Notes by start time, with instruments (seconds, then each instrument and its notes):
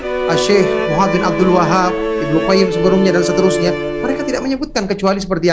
0.00 cello B3, viola F#4, violin B4 D5
0.47 cello A3
0.89 cello G#3, viola E4
1.79 cello A3, violin A4 C#5
2.69 cello D3, viola F4, violin D5